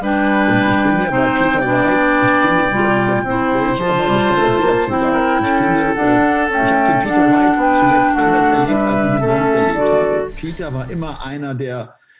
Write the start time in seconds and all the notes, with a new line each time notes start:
0.00 G3 D4 B4 G5
1.08 C4 D#4 C5
1.60 B3 D4 D5
2.70 G3 F4
3.23 C4 E4 C5
3.77 F3 F4 A5
4.07 G3
4.35 A3
4.60 A#3
4.88 C4 E4 G5
5.12 A#4
5.40 C#4 A4
5.94 D4 F#5
6.49 A3 C#4 G5
7.03 D4 F#5
7.56 B3 B4 G5
8.13 A3 F#4 F#5
8.66 G3 B4 E5
9.20 A3 C#4 A4
9.73 D3 F#4 D5